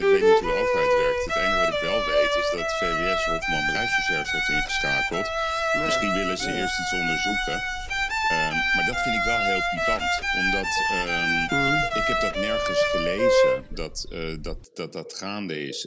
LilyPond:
\new Staff \with { instrumentName = "violin" } { \time 4/4 \tempo 4 = 141 g'8 a'8 b'2 e''4 | d''2 e''2 | g''2 fis''4 g''4 | e''2. fis''4~ |
fis''2~ fis''8 g''8 a''4 | g''4 f''2 e''8 f''8 | g''4 a''4 g''4 f''4 | e''4 d''2 c''4 | }